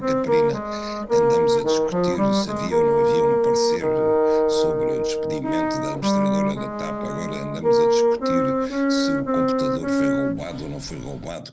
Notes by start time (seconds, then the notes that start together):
0.00 C4
0.26 A#3
0.52 G#3
1.08 A#3
1.63 D#3
1.90 F3
2.16 G3
2.46 G#3
2.70 A#3
3.79 D#3
5.42 D#4
6.01 G3
6.54 G#3
7.62 A#3
8.20 C4
8.69 C#4
9.25 C4
9.80 C#4